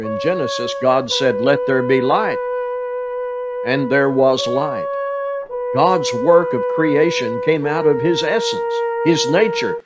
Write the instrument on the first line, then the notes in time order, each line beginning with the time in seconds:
horn
0.01 C#5
1.09 B4
4.36 C#5
5.48 B4
7.62 A#4